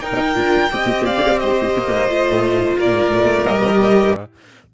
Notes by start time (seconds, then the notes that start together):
0.00 D#4 A#4 G5
0.34 D4 F4
0.71 C4 G4 D#5
1.05 D5 F5
1.39 C5 D#5
1.74 A#3
2.08 A3 F4
2.78 A#3 A#4 D5
3.11 A3
3.46 G3 G4 D#5